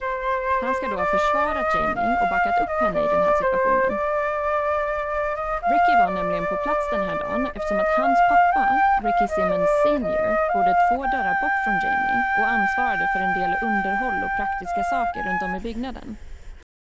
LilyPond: \new Staff \with { instrumentName = "flute" } { \time 4/4 \tempo 4 = 123 c''2 d''4 dis''4 | f''4. dis''8 d''4 c''4 | d''2. dis''8 f''8~ | f''8 d''2. dis''8~ |
dis''8 f''4 g''4 f''8 dis''8 d''8~ | d''8 dis''4 f''4 g''4.~ | g''1~ | g''2 f''4 gis''4 | }